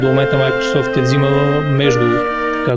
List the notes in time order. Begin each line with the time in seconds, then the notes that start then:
0.00 A3 C4 C5 F5
0.92 D#5
1.80 A#3 D4 A#4 D5
2.27 D#4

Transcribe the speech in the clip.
до момента Microsoft е взимала между така